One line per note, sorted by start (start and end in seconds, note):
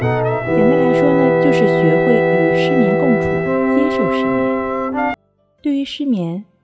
0.00 0.43 B2
0.00 0.44 D#4
0.00 0.43 A4
0.00 0.22 F#5
0.24 4.95 E5
0.43 3.44 E3
0.43 3.44 B3
0.43 5.14 G4
3.44 5.14 C4
3.44 4.92 C4
4.92 5.13 D4
4.92 5.14 F5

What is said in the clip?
简单来说呢，就是学会与失眠共处，接受失眠。对于失眠，